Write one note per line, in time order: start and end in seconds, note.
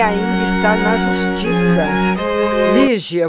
0.00 1.44 F#3
0.00 2.17 C#4
0.00 1.43 A#4
0.00 1.43 F#5
1.43 1.80 F3
1.43 1.79 G#4
1.43 2.15 G#5
1.81 2.17 F#3
1.81 2.16 A#4
2.15 2.88 G#3
2.15 2.52 G#4
2.15 2.88 C5
2.15 2.87 D#5
2.52 2.88 F#4